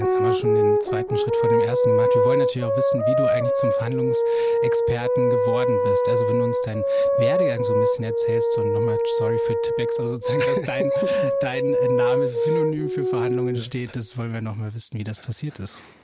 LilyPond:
\new Staff \with { instrumentName = "horn" } { \time 4/4 \tempo 4 = 141 fis'4 gis'4 fis'8 gis'8 ais'4 | b'2 cis''4 dis''4 | cis''4 ais'2~ ais'8. b'16~ | b'2.~ b'8. cis''16~ |
cis''4.~ cis''16 b'4 ais'4~ ais'16~ | ais'1 | b'4 cis''2 b'4~ | b'4 ais'4 fis'2 | }